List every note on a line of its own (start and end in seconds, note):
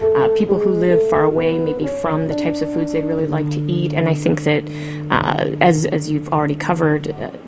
0.00 0.44 A3
0.47 0.88 G#3
0.88 1.34 A3
1.35 1.81 B3
1.83 2.28 C#4
2.29 3.18 D4
3.18 7.26 D3